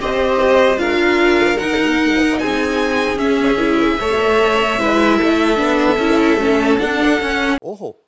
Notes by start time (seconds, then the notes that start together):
0.00 C4 G4 C5 D#5
0.77 D4 F4 A#4 F5
1.57 D#4 F#5
2.38 C4 G#4 G#5
3.16 C#4 E5
3.58 E4
3.99 A3 A4 C#5
4.79 G#3 E4 B4
5.17 A4
5.23 A3
5.56 B3 D4
5.97 C#4 E4
6.37 A3 C#4
6.78 D4 F#5
7.20 C#4